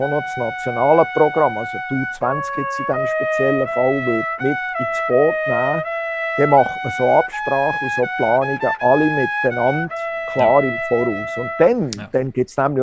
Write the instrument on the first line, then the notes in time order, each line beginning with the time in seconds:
trumpet
0.00 F#5
2.21 C#5
2.92 D#5
3.65 E5
4.39 F#5
4.74 E5
5.11 D#5
5.84 E5
6.57 F#5
7.31 G#5
8.02 F#5
8.41 G#5
8.59 A5
8.79 G#5
9.50 F#5
9.89 E5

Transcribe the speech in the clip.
auch noch das nationale Programm, also die U20 jetzt in diesem speziellen Fall, würde mit ins Boot nehmen, dann macht man so Absprachen und so Planungen alle miteinander klar ja. im Voraus. Und dann, ja. dann gibt es nämlich